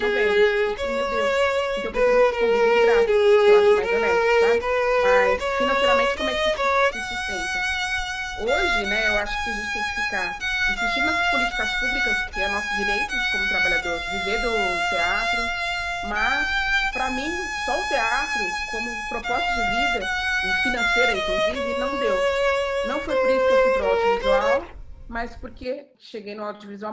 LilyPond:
\new Staff \with { instrumentName = "violin" } { \time 4/4 \tempo 4 = 78 gis'4 cis''4. b'8 ais'4 | gis'4 ais'4 b'4 cis''4 | dis''8 cis''8 fis''2 f''8 fis''8 | gis''4. fis''8 f''4 fis''4 |
gis''4 fis''4 f''2~ | f''4 g''4 gis''2~ | gis''4 f''4 fis''4 f''8 dis''8 | cis''2 c''4 ais'8 c''16 cis''16 | }